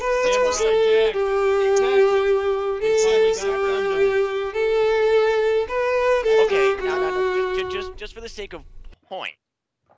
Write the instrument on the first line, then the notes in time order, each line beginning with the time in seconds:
violin
0.00 B4
0.58 A4
1.13 G4
2.80 A4
3.40 G4
4.53 A4
5.68 B4
6.23 A4
6.49 G4
6.80 F#4